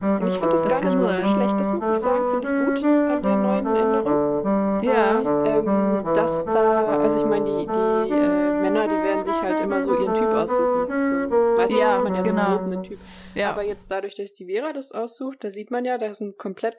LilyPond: \new Staff \with { instrumentName = "bassoon" } { \time 4/4 \tempo 4 = 149 g8 fis8 e4 fis4 g4~ | g8 a8 b4 cis'4 d'4 | g4 a4 d4 g4 | a4 d4 g4 e4 |
a4 d2 a4 | d'2 dis'4 e'8 dis'8 | cis'8 b8 a4 b4 cis'4 | ais4 b4 fis2 | }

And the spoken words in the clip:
Und ich finde das, Das gar nicht mal so schlecht. Das muss ich sagen, finde ich gut an der neuen Änderung. Ja, Ähm, dass da, also ich meine, die, die äh, Männer, die werden sich halt immer so ihren Typ aussuchen. So, meistens Ja, hat man ja genau. so grob einen Typ. ja. Aber jetzt dadurch, dass die Vera das aussucht, da sieht man ja, da sind komplett